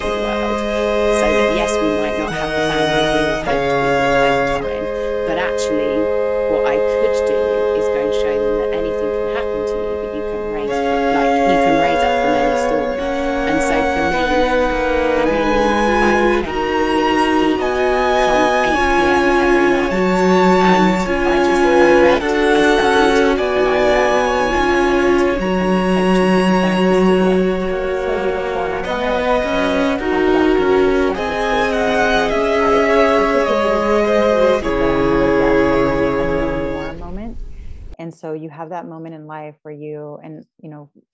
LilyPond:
<<
  \new Staff \with { instrumentName = "violin" } { \time 4/4 \tempo 4 = 52 dis''2 fis''4 f''4 | dis''1~ | dis''4~ dis''16 f''2 fis''8.~ | fis''4~ fis''16 gis''4 ais''4 gis''8.~ |
gis''4~ gis''16 a''4 gis''4 fis''8.~ | fis''16 gis''4.~ gis''16 ais''2 | fis''2. gis''8 fis''8 | e''4 dis''4 cis''2 | }
  \new Staff \with { instrumentName = "violin" } { \time 4/4 c''2 dis''4 cis''4 | c''1~ | c''4~ c''16 cis''2~ cis''8.~ | cis''16 b'2 ais'4 dis''8.~ |
dis''16 cis''2~ cis''8 b'8 a'8.~ | a'16 d''8. cis''2.~ | cis''4 dis''4 ais'4 dis''4~ | dis''8 cis''4 c''8 gis'2 | }
  \new Staff \with { instrumentName = "viola" } { \time 4/4 gis'2 ais'4 gis'4~ | gis'1~ | gis'2.~ gis'16 cis'8.~ | cis'16 dis'4. f'8 fis'4.~ fis'16~ |
fis'16 f'4 fis'4 f'4 fis'8.~ | fis'4~ fis'16 f'8. fis'2~ | fis'4 b'4 fis'4 gis'4~ | gis'4.~ gis'16 fis'16 e'2 | }
  \new Staff \with { instrumentName = "cello" } { \time 4/4 gis2 dis4 cis4 | gis1~ | gis4~ gis16 cis'4 b4 ais8.~ | ais16 b8 ais8 gis4 dis'4 b8.~ |
b16 cis'4 fis4 cis'4 d'8 cis'16~ | cis'16 b4 cis'8. fis2 | ais4 b8 cis'8 dis'8 cis'8 c'4 | cis'4 gis4 cis2 | }
>>